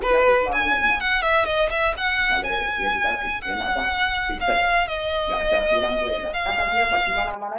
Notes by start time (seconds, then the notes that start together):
0.02 B4
0.52 G#5
1.00 F#5
1.22 E5
1.45 D#5
1.70 E5
1.97 F#5
2.43 G#5
3.41 F#5
4.40 F5
4.87 D#5
6.33 F5